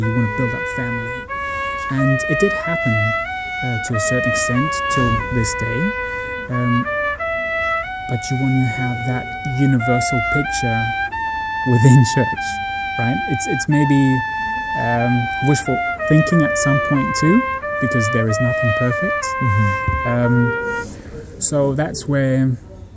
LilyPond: \new Staff \with { instrumentName = "trumpet" } { \time 4/4 \tempo 4 = 92 b'2 cis''4 dis''4 | e''4 fis''4 dis''4 cis''4 | b'2 cis''8 d''8 e''4 | fis''2. f''4 |
g''4 a''2 g''4~ | g''4 a''2 g''4 | f''8 dis''8 d''4 c''4 d''4 | dis''4 d''8 c''4. ais'4 | }